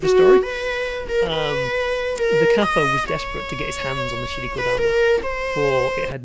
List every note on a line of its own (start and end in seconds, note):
0.02 0.42 F#4
0.42 1.07 B4
1.08 1.30 A#4
1.31 2.18 B4
2.18 2.62 A#4
2.62 3.05 D#5
3.07 4.58 C#5
4.58 4.77 B4
4.77 5.21 A#4
5.23 6.09 C5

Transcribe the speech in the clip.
the story. Um, the Kappa was desperate to get his hands on the Shirikodama, for it had